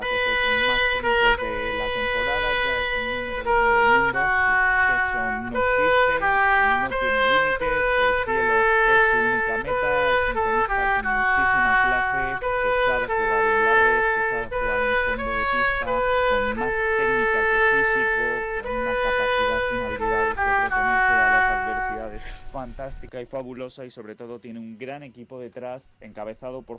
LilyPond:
\new Staff \with { instrumentName = "oboe" } { \time 4/4 \tempo 4 = 87 b'4. ais'8 b'2~ | b'4 ais'4 fis'2 | b'4 g'4 c''4 b'4 | a'2 b'4 a'8 g'8 |
fis'2 b'4 a'4~ | a'4 b'4 cis''4 b'4 | a'2. b'4~ | b'4 a'8 g'8 fis'2 | }